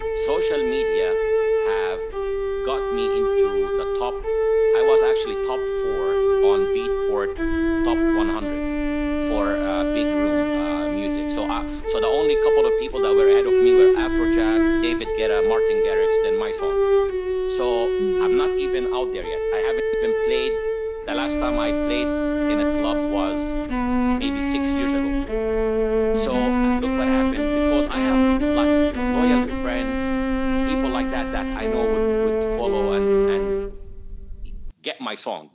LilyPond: \new Staff \with { instrumentName = "viola" } { \time 4/4 \tempo 4 = 57 a'2 g'2 | a'4 g'2 e'4 | d'2.~ d'16 a'8.~ | a'16 g'8 fis'8 e'4 a'4. g'16~ |
g'16 fis'2 a'4.~ a'16 | d'2~ d'8 b8 cis'4 | a4 b8 c'8 d'8 c'8 d'8 b8 | c'2 a4 g4 | }